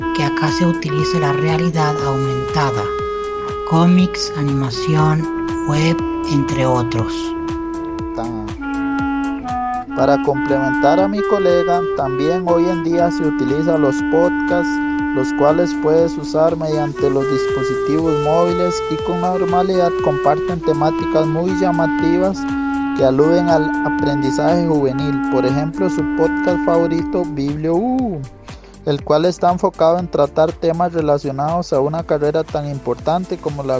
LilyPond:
\new Staff \with { instrumentName = "clarinet" } { \time 4/4 \tempo 4 = 70 e'4 fis'4 gis'2~ | gis'4. fis'8 e'2~ | e'2 cis'4 b8 cis'8 | d'4 g'4 fis'8 e'8 d'4~ |
d'2.~ d'8 e'16 fis'16 | g'4 a'4. g'8 fis'4 | e'4 d'4 cis'4 d'4~ | d'4 cis'4 d'2 | }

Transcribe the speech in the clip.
que acá se utiliza la realidad aumentada, cómics, animación, web, entre otros. Para complementar a mi colega, también hoy en día se utilizan los podcasts, los cuales puedes usar mediante los dispositivos móviles y con normalidad comparten temáticas muy llamativas que aluden al aprendizaje juvenil. Por ejemplo, su podcast favorito, Biblio el cual está enfocado en tratar temas relacionados a una carrera tan importante como la